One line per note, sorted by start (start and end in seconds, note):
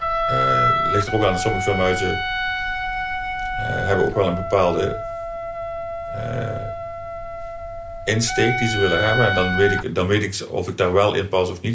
0.00 1.03 E5
1.06 4.13 F#5
4.13 8.27 E5
8.27 9.82 F#5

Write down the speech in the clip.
eh ligt er ook aan dat sommige filmhuizen eh, hebben ook wel een bepaalde eh, insteek die ze willen hebben. En dan weet, ik, dan weet ik of ik daar wel in pas of niet